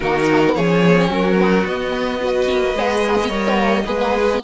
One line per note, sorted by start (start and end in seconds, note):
0.00 0.56 D#3
0.00 0.55 D#4
0.00 0.54 F#4
0.00 0.54 A#4
0.54 1.09 F3
0.54 1.66 C#4
0.54 1.10 G#4
0.54 1.09 C#5
1.09 1.64 F#3
1.09 2.20 F#4
1.09 1.66 A#4
1.66 2.49 B3
1.66 2.20 B3
1.66 4.40 D#5
2.20 2.75 F#4
2.20 3.28 B4
2.50 2.74 A#3
2.74 3.29 G#3
2.74 3.29 G#4
3.28 3.84 G3
3.28 3.85 A#4
3.28 3.83 C#5
3.85 4.40 G#3
3.85 4.40 G#4
3.85 4.40 B4